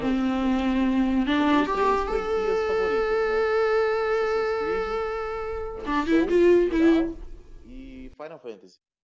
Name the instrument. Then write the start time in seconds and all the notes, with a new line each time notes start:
viola
0.00 C4
1.26 D4
1.66 G4
2.07 A4
5.86 D4
6.06 E4
6.28 F4
6.71 E4